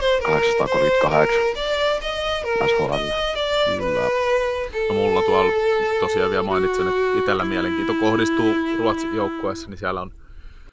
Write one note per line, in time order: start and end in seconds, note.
0.00 0.20 C5
0.20 0.65 A#4
0.66 1.09 C5
1.09 1.54 A#4
1.55 2.00 D5
2.01 2.43 D#5
2.43 2.89 A#4
2.92 3.35 D#5
3.35 3.79 D5
3.79 4.69 B4
4.72 6.49 A4
6.49 7.39 F#4
7.40 9.66 E4